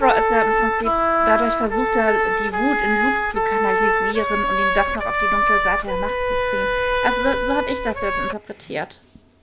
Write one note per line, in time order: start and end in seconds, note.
0.00 0.83 A4
0.83 1.66 E4
1.70 2.52 A4
2.52 3.34 G#4
3.34 4.14 A4
4.14 4.97 C#5
4.99 5.82 D5
5.87 7.94 B4
7.94 8.33 C#5